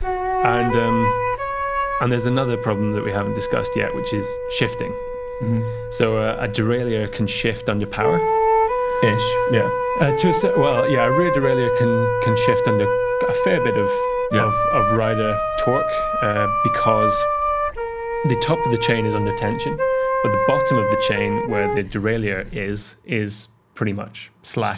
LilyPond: \new Staff \with { instrumentName = "flute" } { \time 4/4 \tempo 4 = 88 fis'4 b'4 cis''4 b'4~ | b'1~ | b'2.~ b'8. a'16~ | a'8. b'2 a'8 b'8 c''16~ |
c''8. b'2.~ b'16~ | b'4 d''4 dis''2 | d''2 ais'2~ | ais'4 c''2 ais'8 gis'8 | }